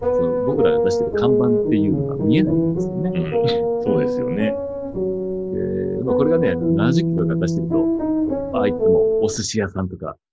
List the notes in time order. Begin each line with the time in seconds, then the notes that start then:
0.01 B3
0.57 A#3
1.12 G#3
1.64 D#3
1.91 C#3
2.19 D#3
2.47 E3
2.75 F#3
3.32 A#3
3.85 B3
4.38 C#4
4.94 F#3
6.07 B3
6.61 E3
7.70 E4
7.99 D#4
8.29 C#4
8.52 B3
8.79 A3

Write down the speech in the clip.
その僕らが出している看板っていうのが見えないんですよね。うん、そうですよね。で、まあこれがね、70キロが出してると、ああいってもお寿司屋さんとか、